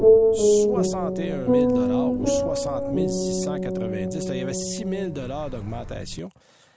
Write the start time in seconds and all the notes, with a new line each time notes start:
0.00 A3
0.37 G#3
0.73 F#3
1.45 B3
2.23 C#4
2.94 F#3